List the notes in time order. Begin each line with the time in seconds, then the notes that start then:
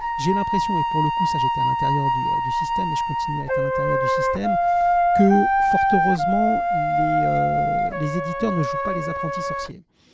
0.00 A#5
3.48 C5
4.42 F5
5.29 G5
6.17 F5
7.91 C#5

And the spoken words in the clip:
J'ai l'impression, et pour le coup, ça j'étais à l'intérieur du, système et je continue à être à l'intérieur du système, que fort heureusement, les, éditeurs ne jouent pas les apprentis sorciers.